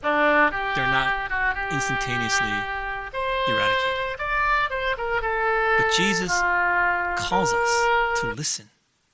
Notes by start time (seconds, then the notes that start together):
0.02 D4
0.51 G4
1.29 F#4
1.54 G4
3.13 C5
4.18 D5
4.70 C5
4.97 A#4
5.21 A4
6.27 F4
7.30 A#4